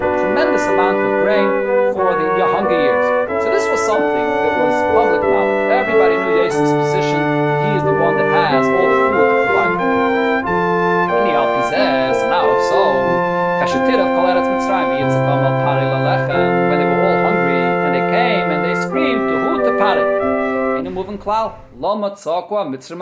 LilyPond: <<
  \new Staff \with { instrumentName = "trumpet" } { \time 4/4 \tempo 4 = 92 b'2. cis''4 | d''4 e''4 fis''2 | e''2 fis''2 | d''4 e''4 f''4 g''4 |
a''4 g''2 a''4~ | a''4 g''2.~ | g''4 f''2.~ | f''4 e''4 d''4 e''4 | }
  \new Staff \with { instrumentName = "horn" } { \time 4/4 fis'4 b'2 ais'4 | b'4 a'2 b'4~ | b'4 a'2. | ais'4 g'4 c''8 ais'16 a'16 ais'4 |
a'4 d''4 c''2~ | c''1~ | c''1~ | c''2 d''4. c''8 | }
  \new Staff \with { instrumentName = "trombone" } { \time 4/4 d'2 cis'8 b8 fis'4~ | fis'4 e'4 d'2~ | d'4 cis'4 d'2~ | d'4 c'4. f'4 e'8 |
f'2 e'4 f'4~ | f'2. e'4~ | e'4 a'2.~ | a'4 g'2. | }
  \new Staff \with { instrumentName = "tuba" } { \time 4/4 b4 g2 fis4 | b4 cis'4 d'8 cis'8 b8 a8 | g4 a4 d2 | g4 c'8 ais8 a8 g16 f16 c'4 |
f4 ais4 c'8 ais8 a8 g8 | f4 c'2 c4~ | c4 f2.~ | f4 c'4 b4 c'4 | }
>>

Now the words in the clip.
tremendous amount of grain for the hunger years. So this was something that was public knowledge. Everybody knew Yosef's position, that he is the one that has all the food to provide for them. in And now if so, Kashatirov Kalerat's Mitsraim, Vietzaka Mal Pare Lalechem, when they were all hungry, and they came and they screamed to who? To Pari. Ain't moving klal.